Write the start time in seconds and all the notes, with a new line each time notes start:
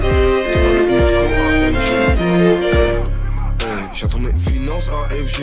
0.00 C4 G4 C5 D#5
0.46 A3 F4
0.87 A#3 A#4 D5
1.28 D#4 G5
1.71 A3 C4 C5 F5
2.15 F3 F4 A#4 D#5
2.39 A4
2.57 A#3 A#4 D5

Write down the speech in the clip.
T'es mal le Merco AMG. J'attends mes finances AFG.